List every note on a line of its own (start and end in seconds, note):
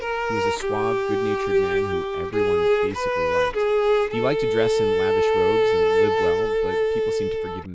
0.00 0.59 A#4
0.60 2.32 G4
2.32 2.90 G#4
2.94 3.53 B4
3.53 4.10 G#4
4.10 7.63 A4